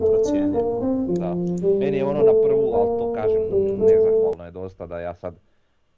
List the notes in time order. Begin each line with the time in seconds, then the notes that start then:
0.00 A3
0.25 D4
0.53 A#3
0.81 C4
1.07 F3
1.62 G3
2.17 A3
2.71 A#3
3.22 A3
3.51 G3
3.79 A3